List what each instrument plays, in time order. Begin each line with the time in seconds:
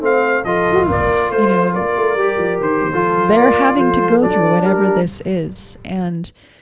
0.00 tuba A3, trombone C4, horn C5, trumpet F5
0.44 tuba F3, trombone F4, horn A4, trumpet D#5
0.87 tuba A#3, horn A#4, trumpet D5
1.29 tuba A3, trumpet C5, horn C5
1.73 tuba A#3, horn A#4, trumpet D5
1.96 tuba A3
2.15 tuba G3, trombone G4
2.37 tuba F3
2.60 tuba D#3, trumpet C5
2.91 tuba F3, trombone F4, horn A4
3.32 tuba A#3, horn A#4, trumpet D5
3.76 tuba F3, horn A4, trumpet C5
4.20 tuba F#3, trombone D4, trumpet D5
4.62 tuba G3, horn G4, trumpet A#4